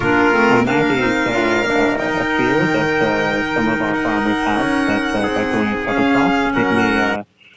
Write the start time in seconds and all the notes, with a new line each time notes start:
0.00 A#3 D4 F4 A#4
0.32 A3 C4
0.63 A#3 D4 A#4 F5
0.96 C4 D#4
1.30 D4 F4
1.64 A#3 D4
1.96 D#4 G5
2.58 D#3
3.92 D#4 F#5
4.54 C#4
5.22 C4 G#4
5.87 C#4 F5
6.52 F#3 A#4 F#5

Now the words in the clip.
And that is uh, a fear that uh, some of our farmers have that uh, by growing a cover crop, it may uh,